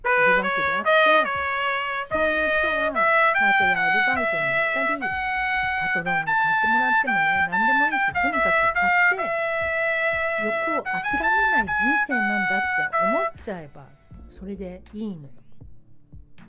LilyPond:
\new Staff \with { instrumentName = "trumpet" } { \time 4/4 \tempo 4 = 144 b'4 cis''4 dis''4 cis''4~ | cis''4 dis''2 e''4 | g''4 fis''4 e''2 | fis''2~ fis''8 g''8 a''4~ |
a''4 g''4 a''4 g''8 f''8 | e''4 f''4 e''2~ | e''2 fis''8 gis''8 a''4 | gis''4 fis''2 e''4 | }